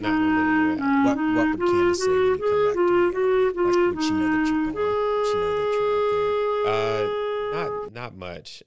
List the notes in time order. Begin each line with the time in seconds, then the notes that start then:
0.00 D#4
0.77 C#4
1.14 D#4
1.57 F4
1.97 F#4
2.38 G#4
2.73 F4
3.11 F#4
3.54 F4
3.93 D#4
4.73 G#4